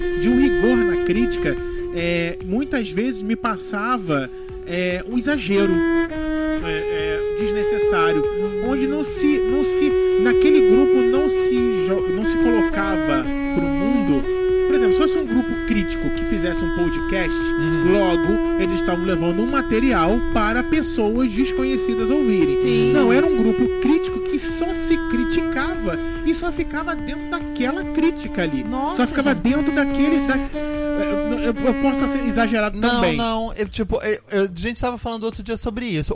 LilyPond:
\new Staff \with { instrumentName = "viola" } { \time 4/4 \tempo 4 = 59 f'2 fis'2~ | fis'4. e'8 dis'8 gis'4.~ | gis'4 fis'2. | e'8 dis'8 cis'4 fis'4 e'4~ |
e'1~ | e'4 fis'2. | e'2 d'2~ | d'4 cis'4 d'4 cis'4 | }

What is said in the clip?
De um rigor na crítica, é, muitas vezes me passava é, um exagero. é, é, desnecessário, onde não se, não se, naquele grupo não se, não se colocava pro mundo. Por exemplo, se fosse um grupo crítico que fizesse um podcast, logo eles estavam levando um material para pessoas desconhecidas ouvirem. Sim. Não, era um grupo crítico que só se criticava e só ficava dentro daquela crítica ali. Nossa, só ficava gente. dentro daquele. Da... Eu, eu- eu posso ser exagerado Não, também. não, eu, tipo, eu- eu- a gente tava falando outro dia sobre isso.